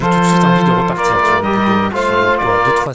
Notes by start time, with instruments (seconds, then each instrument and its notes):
0.00 cello F3, trombone F4, saxophone A4, oboe C5
0.95 cello A#3, saxophone A#4, oboe D5
1.20 cello A3
1.42 cello G3, trombone G4, oboe D#5
1.92 cello A3, trombone F4, saxophone C5, oboe F5
2.37 cello A#3, saxophone A#4, oboe D5